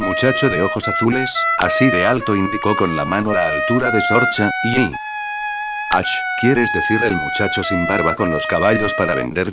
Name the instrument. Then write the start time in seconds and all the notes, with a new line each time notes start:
trumpet
0.00 D#5
0.81 E5
1.10 F#5
1.34 E5
1.64 D#5
2.19 C#5
3.27 D#5
3.83 F5
4.34 F#5
4.91 G#5
6.01 F#5
6.55 G#5
7.09 F#5
7.62 E5
8.18 D#5